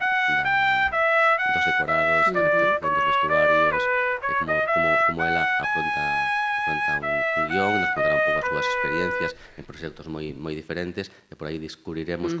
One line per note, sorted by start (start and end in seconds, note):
0.00 0.44 F#5
0.44 0.91 G5
0.91 1.38 E5
1.38 1.85 F#5
1.86 2.33 E5
2.34 2.81 D5
2.82 3.29 C#5
3.29 3.71 D5
3.71 4.18 B4
4.21 4.45 C#5
4.47 4.66 D#5
4.66 5.13 E5
5.18 5.62 F#5
5.62 7.02 G#5
7.02 7.49 E5
7.49 7.96 F#5
7.96 8.42 D#5
8.42 9.36 B4